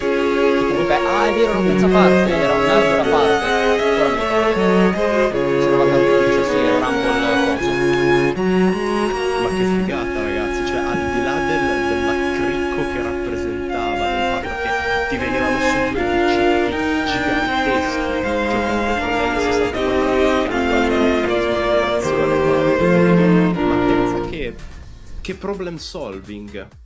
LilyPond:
<<
  \new Staff \with { instrumentName = "violin" } { \time 4/4 \tempo 4 = 79 cis''2~ cis''8 dis''8 e''4 | fis''4 e''4 dis''4 cis''4~ | cis''4 fis''4 gis''4 ais''4~ | ais''4 gis''2.~ |
gis''2 f''4 g''4 | gis''4 f''4 g''2 | f''2 dis''4 f''8 dis''8 | d''4 c''2 ais'4 | }
  \new Staff \with { instrumentName = "violin" } { \time 4/4 gis'4 ais'4. c''8 cis''4 | dis''4. cis''4 c''8 gis'4~ | gis'4 ais'8 b'8 cis''2~ | cis''1~ |
cis''1 | c''4 ais'2 c''4~ | c''4 ais'8 gis'8 g'4 f'4~ | f'4 g'4 f'8 dis'8 d'4 | }
  \new Staff \with { instrumentName = "viola" } { \time 4/4 f'2 fis'4 gis'4 | a'8 gis'4 a'4 gis'16 fis'16 f'4~ | f'8 dis'8 cis'4 f'4 fis'4~ | fis'4 f'2.~ |
f'2. ais'4 | dis'4 f'4 dis'2~ | dis'4 d'4 dis'4 c'4 | ais2 a4 f4 | }
  \new Staff \with { instrumentName = "cello" } { \time 4/4 cis'4 ais4 fis4 cis'4~ | cis'8 c'8 cis'8 a8 fis8 gis8 cis4 | cis'8 b8 ais4 cis4 fis8 gis8 | ais8 fis8 cis'2.~ |
cis'2~ cis'8 c'8 ais4 | c'4 d'4 dis'8 d'8 c'8 ais8 | gis4 ais4 c'4 a4 | ais4 dis4 f4 ais,4 | }
>>